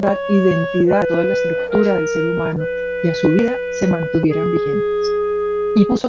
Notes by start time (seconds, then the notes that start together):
0.00 C#5
0.85 B4
1.68 A#4
2.56 B4
4.28 G#4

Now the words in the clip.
dar identidad a toda la estructura del ser humano y a su vida se mantuvieran vigentes. Y puso